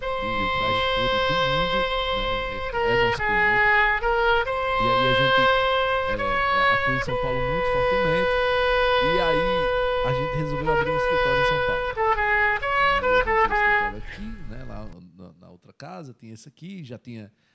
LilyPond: \new Staff \with { instrumentName = "oboe" } { \time 4/4 \tempo 4 = 138 c''1~ | c''2~ c''16 ais'4 gis'8.~ | gis'4~ gis'16 ais'4 c''4.~ c''16~ | c''2~ c''16 cis''4.~ cis''16~ |
cis''16 b'2.~ b'8.~ | b'1~ | b'8 ais'8 b'2~ b'8 a'8 | gis'4 cis''4 b'8 a'8 gis'4 | }